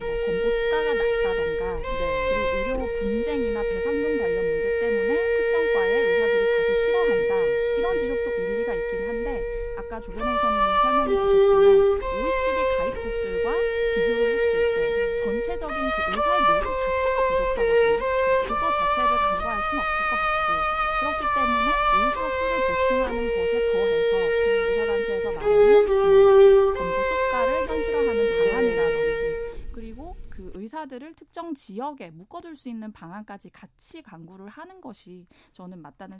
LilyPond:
\new Staff \with { instrumentName = "viola" } { \time 4/4 \tempo 4 = 65 ais'2 c''4 ais'4~ | ais'1~ | ais'2. d''4 | g'4 c''4 ais'2~ |
ais'4 dis''8 d''8 c''4 ais'8 c''8 | d''4 dis''2 d''4 | c''4 ais'2~ ais'8 gis'8 | g'4 c''4 ais'2 | }